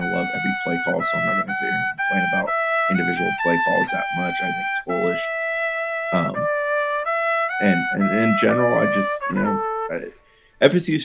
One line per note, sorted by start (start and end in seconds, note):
0.00 0.97 F#5
0.98 1.46 E5
1.47 1.95 F#5
1.97 2.45 G5
2.46 2.94 E5
2.94 3.16 F#5
3.16 3.38 G5
3.38 3.87 A5
3.87 4.84 G5
4.88 6.33 E5
6.34 7.05 D5
7.05 7.48 E5
7.48 7.97 F#5
7.99 8.47 E5
8.49 9.20 D5
9.20 9.32 C#5
9.35 9.45 B4
9.45 9.93 A4